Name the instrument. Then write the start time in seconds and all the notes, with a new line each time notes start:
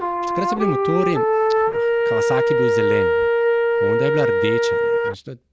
trombone
0.00 F4
0.59 G4
1.15 A4
1.72 A#4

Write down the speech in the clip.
veš, takrat so bili motori, oh, Kawasaki je bil zelen, ne. Honda je bila rdeča. Ne. Veš, to,